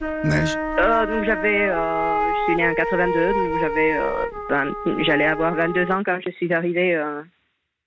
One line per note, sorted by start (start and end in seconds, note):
0.00 1.71 D#4
1.71 2.57 G#4
2.59 4.30 A#4
4.30 5.96 G#4